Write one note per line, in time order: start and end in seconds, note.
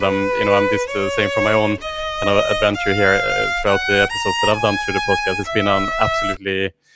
0.00 0.87 B4
0.87 1.78 C#5
1.81 2.71 D#5
2.74 3.65 F5
3.66 4.09 F#5
4.09 4.53 A#5
4.53 5.44 G#5
5.45 6.36 E5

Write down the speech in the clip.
them, you know, I'm just the same for my own kind of adventure here uh, throughout the episodes that I've done through the podcast. It's been an absolutely